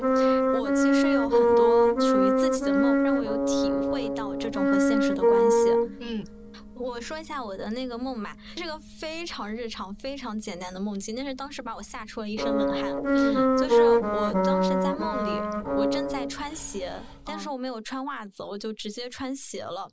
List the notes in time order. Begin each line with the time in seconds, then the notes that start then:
0.00 C4
0.62 C#4
1.30 A#3
1.94 C4
2.59 C#4
3.23 C#3
4.51 C#4
5.20 A#3
5.84 G#3
12.36 C#3
13.02 C#4
13.33 C4
13.68 A#3
14.00 G#3
14.32 F#3
14.98 G#3
15.64 C#3